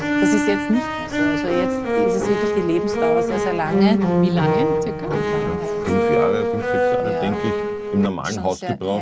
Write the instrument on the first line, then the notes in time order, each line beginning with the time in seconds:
double bass
0.00 D4
0.73 D#4
1.11 D4
1.49 C4
1.84 A#3
2.24 G#3
2.93 A#3
3.31 G#3
3.68 G3
4.02 F3
4.39 D#3
5.14 G#3
5.88 A#3
6.61 B3
7.31 G#3